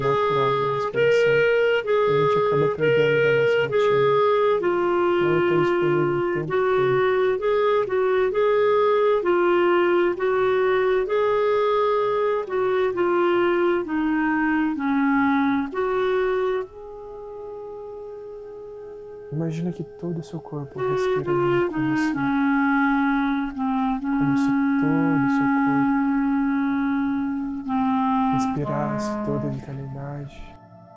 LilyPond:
\new Staff \with { instrumentName = "clarinet" } { \time 4/4 \tempo 4 = 65 gis'4 ais'4 gis'4 ais'4 | gis'4 f'2 fis'4 | gis'8 fis'8 gis'4 f'4 fis'4 | gis'4. fis'8 f'4 dis'4 |
cis'4 fis'4 gis'2~ | gis'2~ gis'8 fis'8 f'8 dis'8 | cis'4. c'8 cis'2~ | cis'2 c'4 gis4 | }